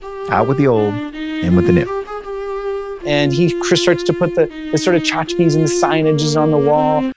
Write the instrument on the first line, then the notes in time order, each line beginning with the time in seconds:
viola
0.02 G4
0.75 D4
1.12 D#4
1.50 F4
1.85 G4
2.06 G#4
2.23 G4
3.01 F4
4.50 D#4
5.27 F4
6.02 A#3
6.73 C4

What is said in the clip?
Out with the old, in with the new. And he starts to put the, the sort of tchotchkes and the signages on the wall,